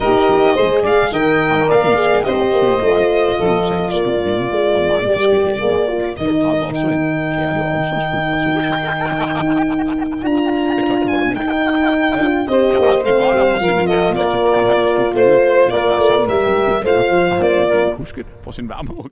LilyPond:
<<
  \new Staff \with { instrumentName = "violin" } { \time 4/4 \tempo 4 = 107 dis''4. f''8 g''4 f''4 | dis''2. d''4~ | d''2. dis''4 | g''1~ |
g''2~ g''16 ais''4. gis''16~ | gis''16 g''2 dis''4 f''8.~ | f''8. dis''8 d''4.~ d''16 c''4 | d''4 e''4 f''4 d''4 | }
  \new Staff \with { instrumentName = "saxophone" } { \time 4/4 ais'4 c''8 d''8 dis''4 d''4 | c''2 a'4 ais'4~ | ais'1~ | ais'1~ |
ais'1~ | ais'2~ ais'16 c''4.~ c''16~ | c''16 ais'8 a'8 ais'4.~ ais'16 c''4 | ais'2 c''4. ais'8 | }
  \new Staff \with { instrumentName = "horn" } { \time 4/4 g'4 gis'4 ais'4. gis'8 | g'4 f'2.~ | f'4 g'4 gis'8 f'8 dis'4~ | dis'1~ |
dis'2~ dis'16 f'4.~ f'16~ | f'16 dis'4. f'8 g'4 c'8.~ | c'16 f'2.~ f'8.~ | f'4 g'4 f'2 | }
  \new Staff \with { instrumentName = "tuba" } { \time 4/4 dis'4 gis4 dis4 ais4 | c'8 ais8 a4 f4 ais4 | gis4 g4 ais4 dis4~ | dis1~ |
dis8. dis'4. d'4.~ d'16~ | d'16 dis'4. d'8 c'8 ais8 a8 g16~ | g16 f4 ais4.~ ais16 a4 | ais8 a8 g4 a8 f8 ais4 | }
>>